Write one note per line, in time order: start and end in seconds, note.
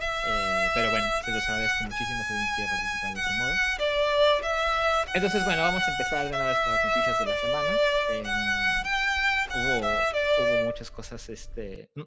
0.00 1.22 E5
1.22 1.85 F#5
1.90 3.15 G#5
3.15 3.78 F#5
3.78 4.42 D5
4.42 5.05 E5
5.07 6.32 F#5
6.32 7.25 E5
7.25 8.20 D5
8.24 8.84 F#5
8.84 9.47 G5
9.50 9.81 F#5
9.82 10.13 E5
10.13 10.76 D5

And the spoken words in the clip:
Eh, pero bueno, se los agradezco muchísimo si alguien quiere participar de ese modo. Entonces, bueno, vamos a empezar de una vez con las noticias de la semana. Eh, hubo hubo muchas cosas, este,